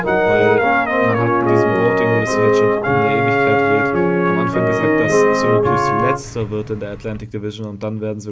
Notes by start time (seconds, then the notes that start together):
0.00 F#3 D#4 A#4 F#5
0.32 G#3
0.58 A#3 C#4 F5
0.86 C4 D#5
1.14 C#4 F4 C#5
1.43 G#3 D#5
1.68 F#3 A#4
2.24 G#3 C4 G#4
2.82 C#3 C#4 F5
3.93 F3 C#5
4.52 F#3 A#4 D#5
4.79 D#3
5.07 G#3 C4 G#4
5.62 C#3 F4 C#5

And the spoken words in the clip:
weil man hat in diesem Voting, über das sich jetzt schon eine Ewigkeit redet, am Anfang gesagt, dass Syracuse letzter wird in der Atlantic Division und dann werden sie